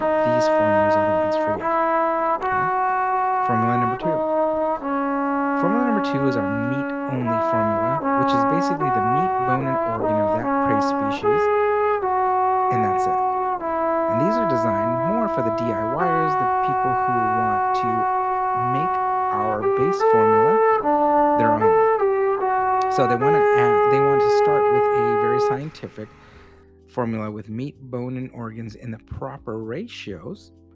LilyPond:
\new Staff \with { instrumentName = "trombone" } { \time 4/4 \tempo 4 = 75 dis'2 e'4 fis'4~ | fis'4 dis'4 cis'2~ | cis'4 e'4 cis'4 fis'4 | e'8 dis'8 cis'4 gis'4 fis'4~ |
fis'4 e'2. | fis'1~ | fis'8 g'8 a'4 d'4 a'8 g'8 | fis'4 gis'2. | }